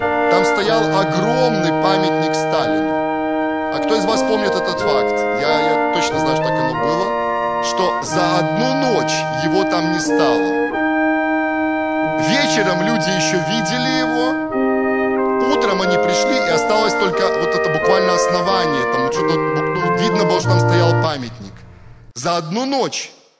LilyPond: <<
  \new Staff \with { instrumentName = "trumpet" } { \time 4/4 \tempo 4 = 91 f''4 g''2.~ | g''2.~ g''16 f''8.~ | f''4~ f''16 g''8 a''8 ais''4.~ ais''16~ | ais''16 g''2. gis''8.~ |
gis''16 g''2.~ g''8.~ | g''2 dis''4 c''4 | f''2 dis''2 | d''4 c''2 ais'4 | }
  \new Staff \with { instrumentName = "horn" } { \time 4/4 ais'1~ | ais'2~ ais'16 c''4.~ c''16~ | c''16 ais'4. c''8 d''4.~ d''16~ | d''16 ais'2.~ ais'8.~ |
ais'1~ | ais'2 g'2 | c''4 ais'2 c''4 | ais'2 a'4 f'4 | }
  \new Staff \with { instrumentName = "trombone" } { \time 4/4 d'4 dis'2.~ | dis'1~ | dis'16 d'4 dis'4 f'4.~ f'16~ | f'16 dis'2. ais8.~ |
ais16 dis'2.~ dis'8.~ | dis'1~ | dis'4 d'4 g'4 f'4~ | f'4 g'4 f'8 dis'8 d'4 | }
  \new Staff \with { instrumentName = "tuba" } { \time 4/4 ais4 dis2. | dis'4.~ dis'16 d'8 c'8 ais8 gis8.~ | gis16 ais4 dis4 ais4.~ ais16~ | ais16 dis2 dis'4 d'8.~ |
d'16 dis'2 dis4.~ dis16~ | dis4 dis'4 c'4. ais8 | gis4 ais2 a4 | ais4 dis4 f4 ais,4 | }
>>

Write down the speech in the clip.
Там стоял огромный памятник Сталину. А кто из вас помнит этот факт? Я, я точно знаю, что так оно было, что за одну ночь его там не стало. Вечером люди еще видели его, Утром они пришли, и осталось только вот это буквально основание, там что-то ну, видно было, что там стоял памятник. За одну ночь